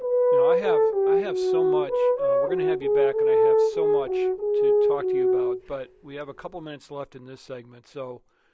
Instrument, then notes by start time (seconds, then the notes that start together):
horn
0.00 B4
0.62 A4
0.92 G4
1.24 F#4
1.88 B4
2.17 C#5
2.47 F#4
2.80 G#4
3.12 A4
3.72 G#4
4.06 F#4
4.38 G#4
4.98 F#4